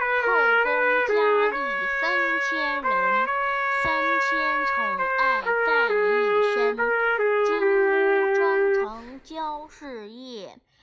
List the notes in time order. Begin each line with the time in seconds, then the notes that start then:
0.00 B4
0.22 A#4
0.64 B4
1.08 G#4
1.51 C#5
2.83 C5
3.26 C#5
4.98 C5
5.45 A#4
5.89 G#4
6.77 A#4
7.18 G#4
7.60 G4